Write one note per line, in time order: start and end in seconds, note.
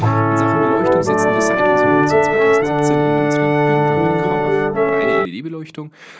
0.00 0.53 A2
0.00 0.80 C#4
0.00 1.06 E4
0.00 1.06 A4
0.53 0.79 A3
0.80 1.03 G3
0.80 1.03 B3
1.03 1.82 F#3
1.03 1.56 A3
1.03 1.33 D4
1.03 2.09 D5
1.33 1.59 E4
1.57 2.36 D4
1.57 2.10 F#4
1.83 2.10 D3
2.09 2.59 A3
2.09 4.99 A4
2.09 2.62 E5
2.37 2.64 C#4
2.59 3.91 D3
2.59 4.73 D4
2.59 4.72 F#5
3.96 4.22 E3
4.22 4.46 F#3
4.46 4.72 G3
4.72 5.25 A3
4.72 5.25 C#4
4.72 5.25 E5
5.01 5.25 G4